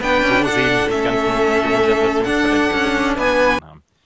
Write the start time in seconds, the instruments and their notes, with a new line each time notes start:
0.00 cello B3, viola D4, violin B4 G5
0.22 cello C#4
0.43 cello D4, violin A4 F#5
0.89 cello A3, viola C#4, violin E5
2.23 viola D4, cello D4, violin F#5
2.73 cello C#4
3.16 cello B3, violin B4 G#5